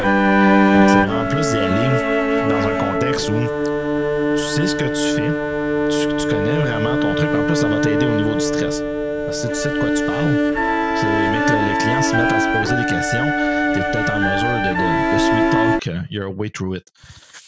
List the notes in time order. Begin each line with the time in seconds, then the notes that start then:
0.00 G3 D4 B4 G5
1.06 A3 C#4 A4 E5
3.16 D3 D4 F#5
9.49 D4
10.53 C#4 E4 A5
11.33 D4
11.57 E4
12.12 G5
12.65 D4 F#5
14.21 G5
14.74 C#4 E4 A5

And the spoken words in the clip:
autres. Donc, c'est vraiment plus d'y aller dans un contexte où tu sais ce que tu fais, tu, connais vraiment ton truc, en plus, ça va t'aider au niveau du stress. Parce que si tu sais de quoi tu parles, mais que le, client se mette à se poser des questions, tu es peut-être en mesure de, de, de sweet talk euh, your way through it.